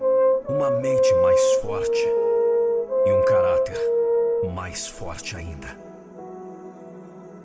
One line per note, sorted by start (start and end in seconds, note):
0.00 0.41 C5
0.44 0.81 C#5
0.81 1.64 C5
1.65 2.88 A#4
2.88 3.70 C5
3.71 4.53 A#4